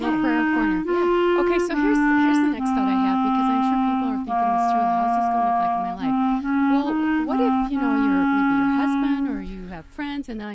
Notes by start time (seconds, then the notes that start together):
0.00 D#4
0.84 F4
1.69 D4
2.56 C4
4.26 A#3
5.98 C4
6.41 C#4
6.83 D#4
7.25 C4
7.71 C#4